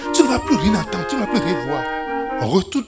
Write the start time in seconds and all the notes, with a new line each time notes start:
0.00 D4 F4 A#4 A#5
0.40 D#4 G4 D#5
0.65 C#5
0.84 F4 G#4 C5 G#5
1.24 D4 F4 A#4
1.64 D#4 G5
2.05 A#3 C#4
2.26 C4 D#4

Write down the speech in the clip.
tu ne vas plus rien entendre, tu ne vas plus rien voir. Retourne